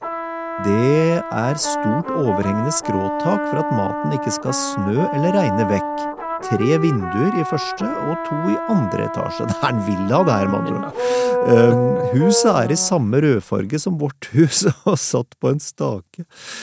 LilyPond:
\new Staff \with { instrumentName = "trombone" } { \time 4/4 \tempo 4 = 148 e'1 | d'4 c'8 d'8 e'4 d'4~ | d'2. cis'4~ | cis'16 d'2. e'8 fis'16~ |
fis'16 g'4 fis'2 e'8.~ | e'1~ | e'4 cis'2 b4~ | b2 ais4 fis4 | }